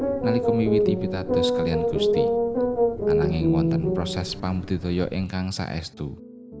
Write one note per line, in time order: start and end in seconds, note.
0.00 0.21 C#4
0.21 0.43 B3
0.43 0.64 A#3
0.64 0.84 G#3
0.84 1.27 F#3
1.28 1.71 B3
1.71 1.92 A#3
1.93 2.13 G#3
2.13 2.54 A#3
2.54 2.75 B3
2.75 2.97 A#3
3.00 3.21 G#3
3.21 3.40 F#3
3.40 3.83 E3
3.84 4.26 F#3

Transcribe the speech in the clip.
nalika miwiti pitados kalian Gusti. Ananging wonten proses pambudidaya ingkang saestu.